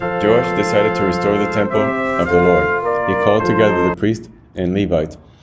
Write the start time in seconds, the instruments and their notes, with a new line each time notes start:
0.00 tuba F3, trombone A4, horn C5, trumpet F5
1.69 tuba C4, trombone G4, trumpet E5
2.25 tuba A3, trombone F4, trumpet F5
2.82 tuba A#3, horn A#4, trumpet D5
3.39 tuba F3, horn A4, trumpet C5
3.68 trombone D#4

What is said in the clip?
Joash decided to restore the temple of the Lord. He called together the priests and Levites